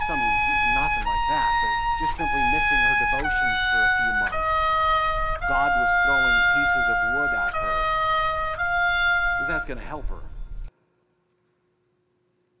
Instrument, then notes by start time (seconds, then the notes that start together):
oboe
0.00 G#5
1.05 A#5
2.18 G#5
3.23 F#5
4.31 D#5
5.40 F5
7.52 D#5
8.57 F5